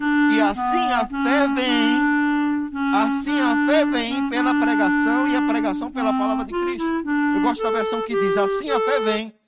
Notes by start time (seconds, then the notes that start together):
0.00 D4
0.54 B3
1.10 C#4
1.64 D4
2.71 C#4
3.24 D4
4.06 C#4
4.32 D4
5.92 C4
6.50 F4
6.76 E4
7.03 D4
7.56 A4
8.09 G4
8.66 A4